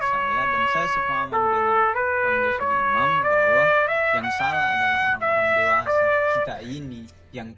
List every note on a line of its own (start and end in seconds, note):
0.00 1.29 C#5
1.32 1.94 A4
1.94 2.59 B4
2.59 3.23 C#5
3.23 3.88 D5
3.88 4.20 E5
4.23 4.39 F#5
4.39 4.52 G5
4.52 5.17 F#5
5.20 5.85 E5
5.86 6.50 D5